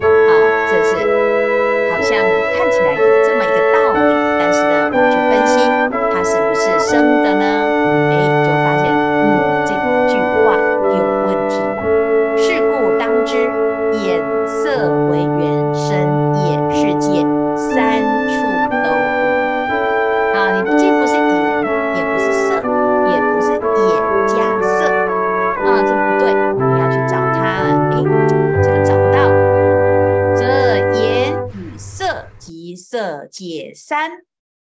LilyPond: <<
  \new Staff \with { instrumentName = "trumpet" } { \time 4/4 \tempo 4 = 61 cis''4 e''2. | fis''4 g''4 e''4 fis''4~ | fis''2. e''4~ | e''2. fis''4~ |
fis''2 a''4 g''4~ | g''4 fis''4 e''4 d''4 | cis''4 d''8 cis''8 b'4 a'4~ | a'8 g'2.~ g'8 | }
  \new Staff \with { instrumentName = "horn" } { \time 4/4 a'4 b'4 a'8 b'8 cis''4 | d''4 b'4 a'2~ | a'2 b'2 | a'1~ |
a'2. b'4 | a'2~ a'8 g'8 fis'8 gis'8 | a'2 g'4. fis'16 e'16 | fis'4 d'2. | }
  \new Staff \with { instrumentName = "trombone" } { \time 4/4 e'2. a'4~ | a'4 d'4 e'4 d'4~ | d'1 | cis'2. d'4~ |
d'1 | e'4 d'4 cis'4 d'4 | e'4 fis'8 e'8 d'4 e'4 | d'8 a8 b2. | }
  \new Staff \with { instrumentName = "tuba" } { \time 4/4 a4 gis4 cis'4 a4 | d'4 b4 cis'4 d'4 | d4 d'8 cis'8 b8 a8 g4 | a2. d4~ |
d4 d'4 c'4 b4 | cis'4 d'4 a4 b4 | a8 g8 fis4 g4 c4 | d4 g,2. | }
>>